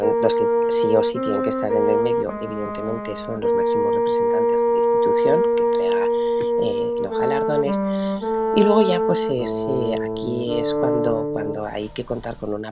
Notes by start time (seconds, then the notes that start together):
0.00 A#3
1.13 C4
1.67 A#3
2.27 G#3
3.40 A#3
7.09 A3
7.64 G3
8.20 A3
9.37 A2
10.45 D3